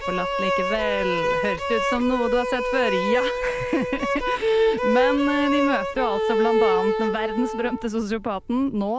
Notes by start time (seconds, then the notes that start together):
0.00 C#5
0.77 B4
1.58 C#5
2.00 B4
3.98 C#5
4.19 B4
4.40 A4
4.77 B4
5.17 C#5
5.95 A4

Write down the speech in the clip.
forlatt likevel. Høres det ut som noe du har sett før? Ja! Men eh, de møter jo altså blant annet den verdensberømte sosiopaten, nå